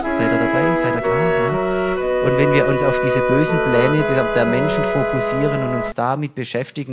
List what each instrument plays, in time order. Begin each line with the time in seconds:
0.00 bassoon C#4, clarinet E4, oboe G#4, flute E5
0.50 bassoon B3
0.99 bassoon A#3, clarinet F#4, oboe C#5
1.50 bassoon F#3, oboe A#4
1.96 bassoon B3, oboe B4, flute D#5
3.46 bassoon A3
3.95 bassoon G#3, clarinet G#4, flute E5
4.45 bassoon F#3
4.95 bassoon G#3